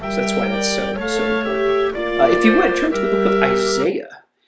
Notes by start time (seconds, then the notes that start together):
0.00 G3 A#4 E5 G5
0.50 D5
0.95 A3 A4 C#5 F5
1.44 G4 E5
1.93 A#3 F4 D5
2.42 C5
2.91 G3 G4 A#4 E5